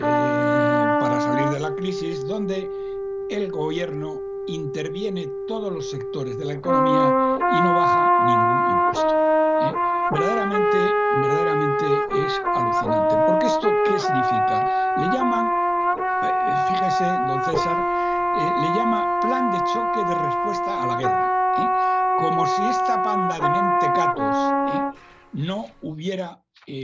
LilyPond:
\new Staff \with { instrumentName = "trombone" } { \time 4/4 \tempo 4 = 77 d'2 g'2~ | g'1~ | g'8 c'4 f'2 dis'8~ | dis'8 f'8 g'8 gis'2 g'8 |
f'8 dis'4 gis'8 fis'4. f'8~ | f'8 fis'2 f'4.~ | f'2. fis'4~ | fis'2 f'4 cis'4 | }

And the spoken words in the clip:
para salir de la crisis, donde el gobierno interviene todos los sectores de la economía y no baja ningún impuesto. Verdaderamente, verdaderamente es alucinante. Porque esto, ¿qué significa? Le llaman eh, fíjese, don César, eh, le llama plan de choque de respuesta a la guerra. ¿eh? Como si esta panda de mentecatos no hubiera,